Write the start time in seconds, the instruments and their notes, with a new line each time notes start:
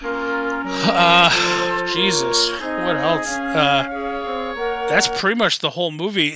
0.01 bassoon A#3, clarinet C#4, oboe F4, flute A#4
0.63 bassoon F#3, oboe A#4
1.30 bassoon F3, clarinet F4, oboe A4, flute C5
1.94 bassoon A#3, oboe A#4, flute C#5
2.59 bassoon C4, clarinet D#4, oboe G#4, flute D#5
3.24 bassoon C#4, clarinet C#4, flute F5
3.89 clarinet G#4, oboe C#5
4.25 bassoon C4
4.54 bassoon A#3, clarinet A#4, flute F#5